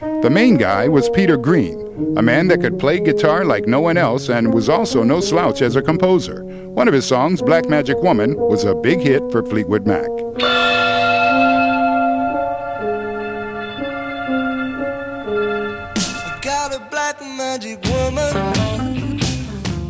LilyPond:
\new Staff \with { instrumentName = "tuba" } { \time 4/4 \tempo 4 = 122 dis'4 cis'8 b8 ais4 gis4 | dis4 f8 fis8 gis2 | cis4 c'8 ais8 c'8 gis8 cis'8 cis8 | fis2. b4 |
ais8 gis8 ais4 b2 | ais4 b2 c'4~ | c'4 cis'4 gis2 | cis'4 c'4 cis'4 gis4 | }